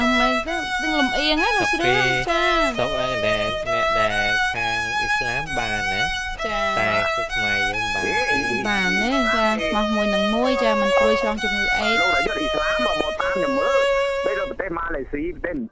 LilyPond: \new Staff \with { instrumentName = "violin" } { \time 4/4 \tempo 4 = 132 e''4 fis''2 gis''4 | fis''4 e''4 dis''2 | e''4 fis''4 gis''2 | fis''2 e''2 |
fis''4 gis''2 fis''4 | e''4 dis''2 cis''4~ | cis''4 fis''4 f''4 dis''4~ | dis''4 cis''2. | }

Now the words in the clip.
មិនទៅទាំងលំអៀងហ៎លោកស្រីចាសុកអ្នកអ្នកដែលខាងអ៊ីស្លាមបានណាចាតែគឺខ្មែរយើងមិនបានទេបានទេចាស្មោះមួយនឹងមួយចាมันព្រួយឆ្លងជំងឺអេដលោករាជអ៊ីស្លាមបើតាមខ្ញុំមើលដូចប្រទេសម៉ាឡេស៊ីប្រទេស